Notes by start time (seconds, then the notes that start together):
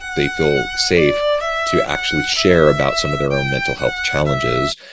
0.00 F#5
0.96 D5
1.40 E5
1.87 F#5
2.36 E5
3.29 G5
3.77 F#5
4.25 E5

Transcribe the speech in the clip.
they feel safe to actually share about some of their own mental health challenges,